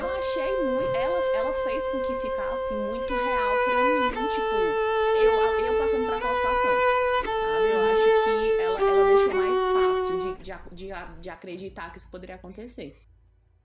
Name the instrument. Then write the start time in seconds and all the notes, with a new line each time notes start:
violin
0.00 C5
3.08 B4
4.15 A4
6.20 B4
7.26 A4
8.78 G4
9.32 F#4